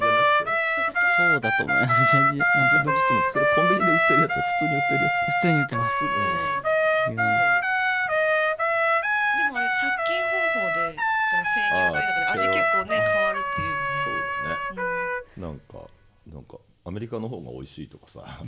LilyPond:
\new Staff \with { instrumentName = "trumpet" } { \time 4/4 \tempo 4 = 126 d''4 e''4 f''4 g''8 f''8 | e''4 f''4 c''4 d''4 | e''4 f''2. | cis''2 dis''4 f''4 |
fis''4 dis''4 e''4 gis''4 | fis''4 e''2 a''4 | gis''4 fis''4 e''4 dis''4 | cis''2. b'4 | }